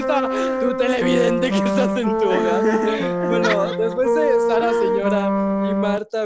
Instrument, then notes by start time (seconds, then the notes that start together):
bassoon
0.00 C4
1.00 F3
1.49 G3
2.02 A3
2.98 F3
4.03 A#3
5.01 G3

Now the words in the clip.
estaba, tú televidente que estás en tu hogar. Bueno, después de Sara señora y Marta